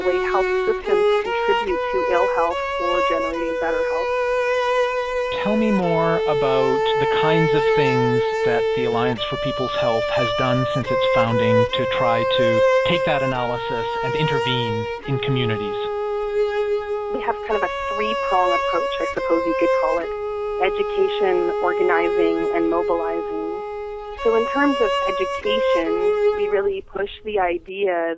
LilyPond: \new Staff \with { instrumentName = "violin" } { \time 4/4 \tempo 4 = 72 fis'4 gis'8 ais'8 b'4 cis''4 | b'2. a'4~ | a'2. d''4~ | d''4 c''8 b'8 c''2 |
ais'2 gis'2~ | gis'4 cis''2 c''4 | gis'1~ | gis'4 cis''4. c''8 gis'4 | }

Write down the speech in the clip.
way health systems contribute to ill health or generating better health. Tell me more about the kinds of things that the Alliance for People's Health has done since its founding to try to take that analysis and intervene in communities. We have kind of a three prong approach, I suppose you could call it education, organizing, and mobilizing. So, in terms of education, we really push the idea